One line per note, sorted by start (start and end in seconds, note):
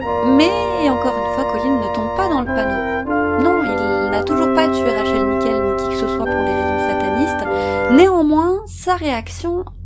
0.00 2.44 A#3
0.00 2.45 F4
0.00 2.45 D5
0.00 2.42 A#5
2.45 3.04 C4
2.45 3.05 E4
2.45 2.73 C5
2.45 3.05 G5
2.73 3.04 A#4
3.04 3.65 D4
3.04 3.65 F4
3.04 3.65 A4
3.04 4.28 F5
3.65 4.26 B3
3.65 4.25 D4
3.65 7.45 G4
4.28 6.22 C4
4.28 6.24 C4
4.28 6.24 E5
6.22 7.43 B3
6.22 8.04 D4
6.22 7.44 G5
7.44 8.04 G3
7.44 8.04 B4
7.44 8.04 F5